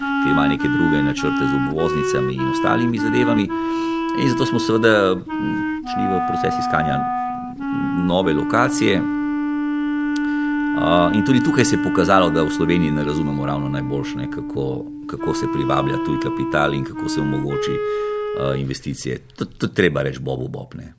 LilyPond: \new Staff \with { instrumentName = "clarinet" } { \time 4/4 \tempo 4 = 103 cis'4 d'4 cis'4 fis'4 | e'4 d'4 e'2~ | e'4 dis'4 b2~ | b4 cis'4 d'2~ |
d'1~ | d'1~ | d'2 e'2~ | e'4 dis'4 gis'2 | }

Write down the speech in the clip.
ker imajo neke druge načrte z obvoznicami in ostalimi zadevami. In zato smo seveda šli v proces iskanja nove lokacije. Uh, in tudi tukaj se je pokazalo, da v Sloveniji ne razumemo ravno najboljše, kako, kako se privablja tuj kapital in kako se omogoči uh, investicije. To, to treba reči Bobu Bobne.